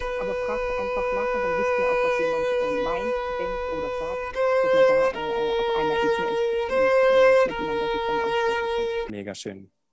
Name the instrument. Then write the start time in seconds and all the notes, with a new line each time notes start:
violin
0.00 B4
4.34 C5
5.14 A#4
6.69 C5
7.49 A#4